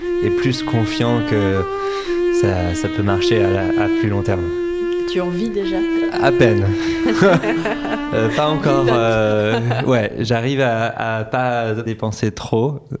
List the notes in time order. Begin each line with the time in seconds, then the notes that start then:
0.00 F4
0.53 D#4
1.03 D4
1.53 G4
2.05 F4
2.54 D#4
3.07 F4
3.58 E4
4.08 F4
5.62 E4
6.12 F4
6.66 E4
7.27 C4
7.42 E4
7.65 D4
8.43 C#4
8.64 F4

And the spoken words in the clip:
et plus confiant que ça, ça peut marcher à, la- à plus long terme. Tu en vis déjà? À peine. Euh, pas encore. euh, ouais, j'arrive à, à pas dépenser trop